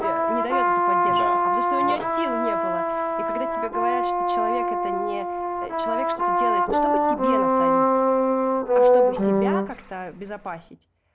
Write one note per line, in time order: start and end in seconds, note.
0.00 0.50 E4
0.50 1.98 F4
2.00 3.72 E4
3.72 5.69 F4
5.69 6.18 E4
6.18 6.68 F4
6.70 7.17 D4
7.17 8.66 C4
8.66 9.15 B3
9.18 9.67 G3